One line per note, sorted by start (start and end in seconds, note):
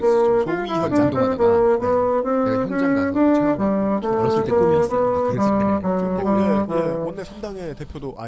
0.00 0.44 A#3
0.46 0.67 F4
0.67 0.89 E4
0.89 1.12 D4
1.14 1.36 C4
1.37 1.79 A#3
1.79 2.23 B3
2.23 2.67 C4
2.69 3.13 C#4
3.13 3.57 D4
3.57 4.01 G3
4.01 4.45 A3
4.48 4.88 A#3
4.88 5.33 B3
5.36 5.81 G3
5.82 6.22 F#3
6.22 6.66 G3
6.66 7.11 E3